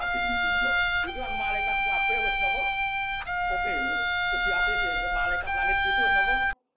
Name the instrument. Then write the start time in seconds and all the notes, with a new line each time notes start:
oboe
0.00 F5
1.07 G5
3.25 F5
5.46 G5